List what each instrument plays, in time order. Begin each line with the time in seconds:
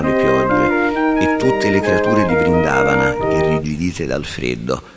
0.00 tuba C4, horn G4, flute C5, trumpet D#5
0.48 tuba D4, horn F4, trumpet F5
0.69 flute A#4
0.92 tuba D#4, horn D#4, trumpet G5
1.15 trumpet G#5
1.41 tuba G3, trumpet A#5
1.79 tuba G#3, flute C5, trumpet G#5
2.05 trumpet G5
2.17 trumpet G#5
2.27 tuba A#3, flute A#4, trumpet F5
2.52 trumpet D#5
2.72 horn D4, trumpet F5
3.19 tuba D#3, horn G4, trumpet D#5